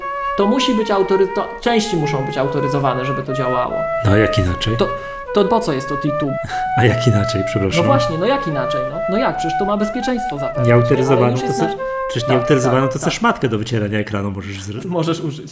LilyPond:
\new Staff \with { instrumentName = "flute" } { \time 4/4 \tempo 4 = 148 cis''4 b'4 ais'2 | gis'2 b'4 cis''4 | dis''4 e''4 dis''4 cis''4~ | cis''4 b'4 cis''4 d''8 e''8 |
fis''4 e''2 d''4 | cis''4 d''4 e''4 fis''4 | e''8 fis''16 g''16 fis''8 e''8 d''4 a'4 | g'4 c''4 d''4. c''8 | }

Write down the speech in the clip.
to musi być autory... to części muszą być autoryzowane, żeby to działało. No a jak inaczej? To, to po co jest to T2? A jak inaczej, przepraszam? No właśnie, no jak inaczej? No, no jak? Przecież to ma bezpieczeństwo zapewnić. nie? Ale Nieautoryzowaną już to nasz- przecież Tak, nieautoryzowaną tak, to tak. chcesz matkę do wycierania ekranu możesz, zr- Możesz użyć.